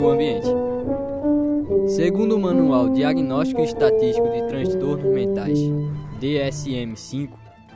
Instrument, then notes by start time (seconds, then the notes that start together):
tuba
0.00 A#3
0.42 B3
0.86 C#4
1.21 D4
1.68 G3
2.50 C4
3.54 A#3
3.76 A3
4.14 A#3
4.61 F#3
5.02 G3
5.44 D3